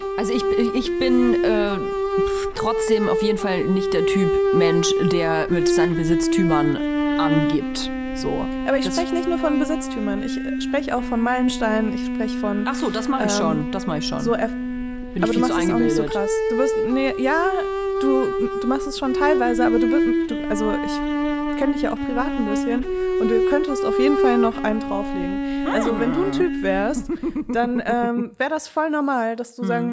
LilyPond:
\new Staff \with { instrumentName = "viola" } { \time 4/4 \tempo 4 = 71 g'4 f'4 g'4 a'4 | g'2~ g'8 f'8 e'4 | d'4 c'2.~ | c'4 b2.~ |
b2 e'4 a'4 | g'2~ g'8 fis'8 e'4 | d'2 cis'4 fis'4 | g'4 cis'2. | }